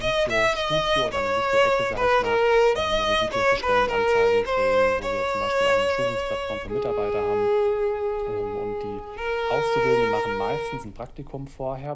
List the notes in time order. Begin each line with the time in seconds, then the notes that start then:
0.00 D#5
0.30 E5
0.55 D#5
1.11 C#5
1.96 B4
2.24 A#4
2.75 D#5
3.31 C#5
3.62 B4
3.88 A#4
4.45 C5
5.01 C#5
6.67 G#4
9.17 A#4